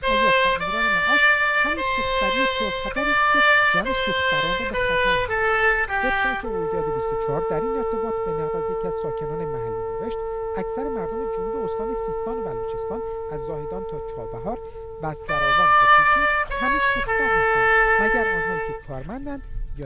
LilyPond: \new Staff \with { instrumentName = "oboe" } { \time 4/4 \tempo 4 = 102 c''4 d''2 c''4~ | c''4 d''4. c''4. | b'4 a'4 g'4 a'4~ | a'1~ |
a'1~ | a'1~ | a'2 d''2 | cis''4 a'2. | }